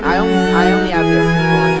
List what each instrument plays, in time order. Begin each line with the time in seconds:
0.00 cello F#3, viola C#4, violin A4 F#5
0.47 viola D#4
0.91 cello E3, viola E4, violin G#4 G#5
1.36 viola F#4, violin A#4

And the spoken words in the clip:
I only I only have it at four and a